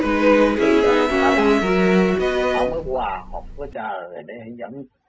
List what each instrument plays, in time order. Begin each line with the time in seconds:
0.00 cello G#3, viola D#4, violin B4
0.55 cello C#4, viola E4, violin G#4 E5
0.85 cello B3, viola D#4
1.09 cello A#3, viola C#4, violin F#4
1.35 cello G#3, violin G#4
1.61 cello F#3, viola F#4, violin A#4
2.18 cello B3, violin B4 D#5